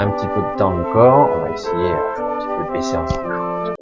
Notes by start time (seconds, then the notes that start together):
0.00 B3 D4 G4 D5
0.53 C4 E5
0.81 A4
1.08 G#3 B3 B4
1.61 A3 E4 A4 C5
2.16 B3 D4 D5
2.42 G4
2.67 C4 E5
3.23 F3 A4 D5
3.61 A3